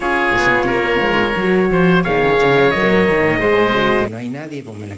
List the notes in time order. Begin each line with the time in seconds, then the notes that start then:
0.00 C#4 F4 G#4 C#5
0.36 B3
0.66 A#3 A#4
1.00 G#3
1.36 F#3 F#4
1.71 F3 C5
2.03 D#3 G#4 C#5 F5
2.40 C#3
2.70 F#3 A#4 D#5
3.09 D#3
3.39 G#3 G#4 C5
3.74 F#4